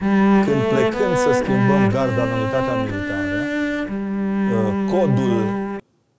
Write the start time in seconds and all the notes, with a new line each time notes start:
0.00 G3
0.46 A3
0.93 B3
1.47 G3
1.91 C4
2.89 D4
3.88 G3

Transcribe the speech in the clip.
când plecând să schimbăm garda în unitatea militară, uh, codul